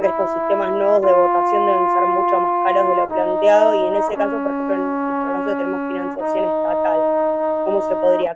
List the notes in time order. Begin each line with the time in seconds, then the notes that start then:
0.00 E4
1.02 F4
3.08 D#4
4.15 C#4
6.18 D#4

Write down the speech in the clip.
que estos sistemas nuevos de votación deben ser mucho más caros de lo planteado, y en ese caso, por ejemplo, en nuestro caso tenemos financiación estatal. ¿Cómo se podría